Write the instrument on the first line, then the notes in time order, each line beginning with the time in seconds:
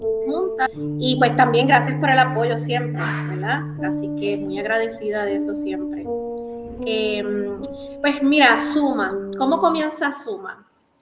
tuba
0.00 A3
0.73 D3
3.78 D4
4.53 C#4
5.27 D4
6.04 A#3
6.78 B3
7.59 C#4
8.32 D4
9.07 G3